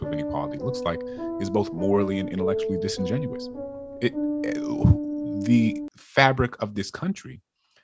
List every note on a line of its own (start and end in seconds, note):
0.02 0.59 D4
0.59 1.17 B3
1.17 1.76 E4
1.77 2.36 D4
2.37 2.95 A3
2.96 3.53 B3
3.53 4.12 C#4
4.13 5.88 D4